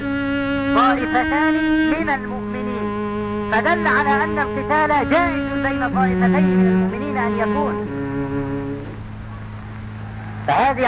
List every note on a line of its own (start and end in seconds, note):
0.00 0.97 C#4
0.97 1.96 D#4
1.97 4.92 G#3
4.93 5.91 C#4
5.91 6.89 F#3
6.89 7.86 G#3
7.86 8.84 C#3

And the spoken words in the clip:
طائفتان من المؤمنين. فدل على أن القتال جائز بين طائفتين من المؤمنين أن يكون. فهذه